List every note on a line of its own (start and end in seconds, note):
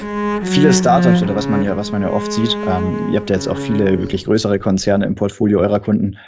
0.00 0.41 G#3
0.41 0.82 F#3
0.82 1.23 F3
1.24 1.65 C#3
1.65 3.30 G#3
3.30 4.12 C#3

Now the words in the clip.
viele Startups oder was man ja, was man ja oft sieht, ähm, ihr habt ja jetzt auch viele wirklich größere Konzerne im Portfolio eurer Kunden.